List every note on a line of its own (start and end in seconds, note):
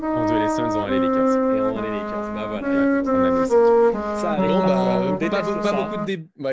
0.00 0.87 D#4
0.87 1.74 C4
1.74 2.60 G#3
2.60 3.03 C#4
3.04 3.48 C4
3.49 3.92 A#3
3.92 4.36 G#3
4.36 5.20 F#3
5.20 6.07 G#3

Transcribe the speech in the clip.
En 2, les Suns, on a les Lakers. Et on a les Lakers. Bah voilà, écoute. On a le même 5. Ça arrive bon, Bah, on pas, pas beaucoup de débats.